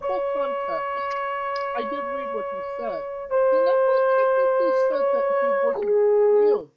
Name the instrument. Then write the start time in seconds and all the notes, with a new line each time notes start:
horn
0.01 C#5
3.30 C5
4.92 C#5
5.76 G#4